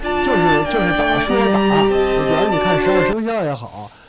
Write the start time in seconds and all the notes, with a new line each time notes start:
0.00 D4 F4 D5 A5
0.63 A#3 D4 G5
0.96 A3
1.27 G3 G4 A#5
1.89 C4 D#5 A5
2.51 D4 F#4 D5
2.83 C5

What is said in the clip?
就是就是打说打，你比方说你看十二生肖也好